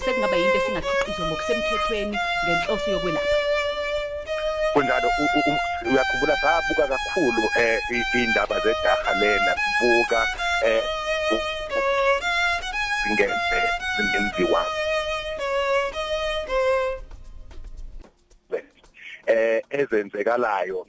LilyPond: \new Staff \with { instrumentName = "violin" } { \time 4/4 \tempo 4 = 113 c''4. cis''8 dis''2 | f''4 d''2. | dis''4 f''2 g''4~ | g''4 gis''2 g''4 |
dis''4 f''4 gis''4 fis''8 f''8 | dis''2 cis''4 f''8. fis''16 | gis''4 f''4 fis''4 dis''4~ | dis''4 cis''4 dis''4 c''4 | }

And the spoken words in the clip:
sekungaba yinto esingakhiqizwa ngokusemthethweni ngenhloso yokwelapha. Kunjalo uyakhumbula sabuka kakhulu eh indaba zedaga lena sibuka eh zingenze zingenziwa. Ezenzekalayo